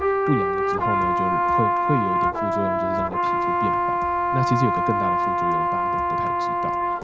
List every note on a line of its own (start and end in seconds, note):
0.00 0.78 G4
0.79 2.33 F4
2.33 3.11 E4
3.12 7.02 F4